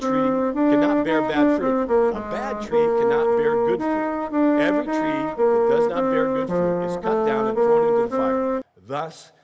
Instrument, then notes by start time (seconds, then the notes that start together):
bassoon
0.00 C4
0.54 D4
1.06 D#4
1.33 D4
1.60 C4
1.87 A#3
2.12 G#3
2.71 A#3
3.78 D#4
4.31 D4
4.85 D#4
5.36 A#3
5.94 C4
6.47 F3
7.01 A3
7.54 A#3
8.10 C4